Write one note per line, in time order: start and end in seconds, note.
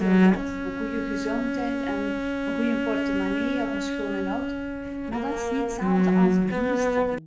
0.00 0.34 F#3
0.35 5.12 C#4
5.13 5.80 A#3
5.80 6.48 F#3
6.51 7.18 B3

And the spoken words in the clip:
jou dat. Een goede gezondheid en een goede portemonnee of een schone auto. Maar dat is niet hetzelfde als doelen stellen.